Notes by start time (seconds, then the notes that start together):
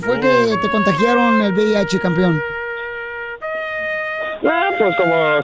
0.01 A#4
0.21 C5
0.50 C#5
0.98 C5
1.43 A#4
3.41 D#5
4.44 F5